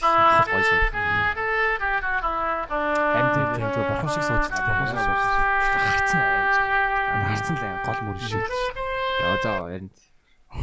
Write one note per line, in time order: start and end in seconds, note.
0.01 0.46 E4
0.46 0.90 A4
0.92 1.35 G#4
1.35 1.79 A4
1.79 2.01 G4
2.01 2.21 F#4
2.21 2.66 E4
2.69 3.58 D4
3.58 4.03 C#4
4.04 4.49 D4
4.49 4.94 F#4
4.94 8.30 G4
8.30 8.49 A4
8.49 8.71 B4
8.75 9.61 C5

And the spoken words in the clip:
Ахвал гой сууж тийм үү харин тийм тийм тийм зөв бурхан шиг сууж дээ. Бурхан шиг суусан шиг. харцсан аим зөө надад харцсан л аим Гол мөрөн шиг л шүү дээ. оо за ярин